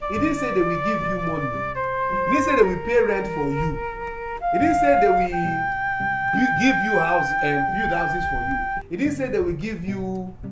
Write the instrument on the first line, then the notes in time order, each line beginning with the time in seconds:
flute
0.00 D5
1.75 C5
2.63 A#4
4.40 F5
5.31 G5